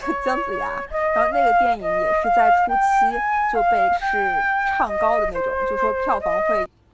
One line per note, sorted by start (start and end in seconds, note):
0.01 0.90 C#5
0.90 1.31 D#5
1.31 1.76 F5
1.81 2.23 D#5
2.23 2.67 F5
2.68 3.10 G5
3.10 3.54 G#5
3.54 3.99 F5
4.00 4.86 G5
4.86 5.31 D#5
5.33 6.20 C5
6.20 6.65 D#5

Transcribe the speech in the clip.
姜子牙。然后那个电影也是在初期就被是唱高的那种，就说票房会